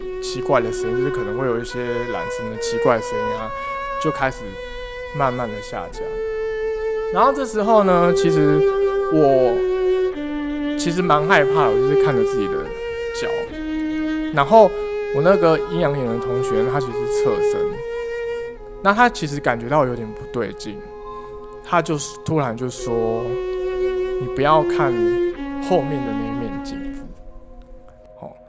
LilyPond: \new Staff \with { instrumentName = "viola" } { \time 4/4 \tempo 4 = 71 fis'2 b'4 ais'8 b'8 | cis''4 b'2 a'4~ | a'4 g'2 fis'4 | d'4 g'2 ais'4 |
dis'4 gis'2 g'4 | gis'4 ais'4 gis'2~ | gis'2. fis'4~ | fis'4 f'4 cis'2 | }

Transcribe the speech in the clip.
奇怪的声音，就是可能会有一些缆绳的奇怪声音啊，就开始慢慢的下降。然后这时候呢，其实我其实蛮害怕的，我就是看着自己的脚。然后我那个阴阳眼的同学，他其实侧身，那他其实感觉到有点不对劲，他就是突然就说：“你不要看后面的那一面镜子。”哦，